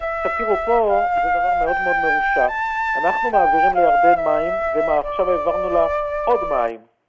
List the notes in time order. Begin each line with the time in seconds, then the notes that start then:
0.00 E5
0.87 F5
1.66 G5
2.47 A5
3.31 G5
3.74 F5
4.16 E5
5.02 D5